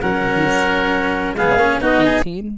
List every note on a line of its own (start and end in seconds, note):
0.00 1.34 F#3
0.00 1.36 C#4
0.00 1.36 A#4
0.00 1.34 F#5
1.34 1.54 G#3
1.34 1.58 B3
1.34 1.81 G#4
1.34 1.80 F5
1.54 1.77 A#3
1.54 1.80 C#4
1.80 2.22 B3
1.80 2.22 D#4
1.80 2.03 F#4
1.80 2.22 D#5
2.04 2.22 G#4